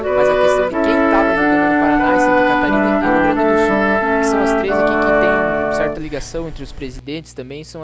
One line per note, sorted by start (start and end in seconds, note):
0.00 0.66 F#4
0.00 0.71 B4
0.00 0.68 D5
0.06 0.71 B3
0.70 1.34 C#4
0.70 1.33 E4
0.70 1.98 A4
0.70 1.36 E5
1.33 3.97 D4
1.33 2.00 D4
1.33 2.68 F#5
1.98 2.97 B4
2.04 2.67 B3
2.67 3.00 G3
2.67 3.02 E5
3.01 3.34 E3
3.01 3.34 G4
3.01 3.17 F#5
3.17 3.34 G5
3.35 3.67 A3
3.35 4.31 A4
3.35 4.67 E5
3.67 3.99 G3
3.99 4.65 A3
3.99 4.65 C#4
4.31 4.64 G4
4.66 5.98 D3
4.66 5.98 A3
4.66 5.99 F#4
4.66 5.99 D5